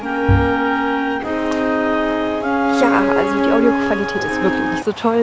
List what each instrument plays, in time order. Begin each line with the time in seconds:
0.00 double bass A#3, clarinet C#4 G5, violin A#4
1.22 double bass C4, clarinet D#4 D#5, violin G#4
2.40 double bass C#4, clarinet C#4 F5
3.02 clarinet C#5
3.63 clarinet G#5
4.24 double bass C4, clarinet D#4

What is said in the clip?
Ja, also die Audioqualität ist wirklich nicht so toll.